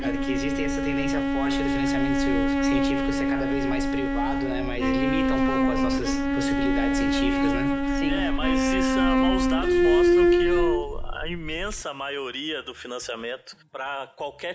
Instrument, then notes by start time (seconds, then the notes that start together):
viola
0.00 C#4
4.78 C4
6.03 C#4
8.40 C4
9.62 F4